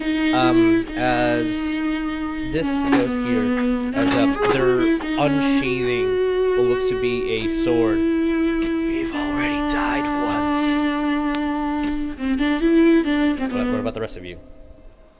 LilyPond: \new Staff \with { instrumentName = "viola" } { \time 4/4 \tempo 4 = 138 dis'4 e'4 dis'2~ | dis'2 cis'4 b4~ | b4 cis'4 gis'8 fis'8 e'8 dis'8 | cis'4 fis'2.~ |
fis'4 e'2.~ | e'4 d'2.~ | d'1 | c'8 d'8 e'4 d'8. c'16 b4 | }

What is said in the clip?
Um, as this goes here, as um, they're unsheathing what looks to be a sword. We've already died once. What, what about the rest of you?